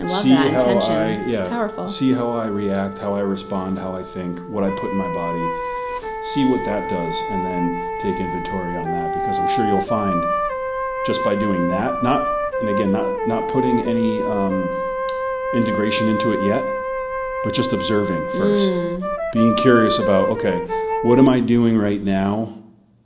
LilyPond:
\new Staff \with { instrumentName = "flute" } { \time 4/4 \tempo 4 = 90 gis'2 a'2~ | a'2. b'4~ | b'4 a'2.~ | a'4~ a'16 g'4. d''4 c''16~ |
c''4.~ c''16 d''4 c''8 b'8 a'16~ | a'8. b'4 c''2~ c''16~ | c''1~ | c''8 d''16 e''16 d''4 c''8 ais'8 a'4 | }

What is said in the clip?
I love see that. how Intention. I It's yeah powerful. see how I react, how I respond, how I think, what I put in my body. See what that does, and then take inventory on that because I'm sure you'll find just by doing that, not and again, not not putting any um, integration into it yet, but just observing first, being curious about okay, what am I doing right now,